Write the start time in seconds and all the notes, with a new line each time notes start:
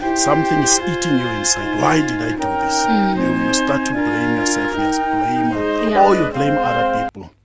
0.00 E4 G4 C5 G5
0.79 F4 G#5
1.60 D#4
2.37 C#4 D#4 A#4 G5
3.15 C4 C5 G#5
3.91 D4 F4 A#4
4.73 D#4 G5
5.50 G#3 C5 D#5
5.92 D4 B4
6.31 C4 C5 F5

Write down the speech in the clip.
Something is eating you inside. Why did I do this? Mm. you you start to blame yourself. You as blamer. Yeah. or you blame other people.